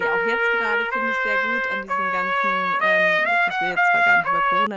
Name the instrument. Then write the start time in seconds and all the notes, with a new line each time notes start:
trumpet
0.00 A#4
0.91 C5
1.88 C#5
2.80 D#5
3.26 F5
3.49 F#5
3.76 F5
4.24 C#5